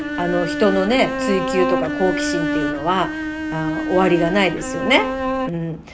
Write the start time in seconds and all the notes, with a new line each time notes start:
0.00 D4
0.93 C4
1.86 D4
2.76 D#4
4.60 C4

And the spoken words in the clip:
あの人のね追求とか好奇心っていうのはあ終わりがないですよね。うん、